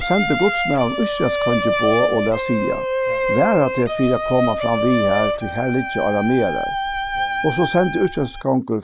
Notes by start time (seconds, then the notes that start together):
0.00 F5
0.77 D5
2.31 C5
3.86 D#5
4.59 D5
5.40 G5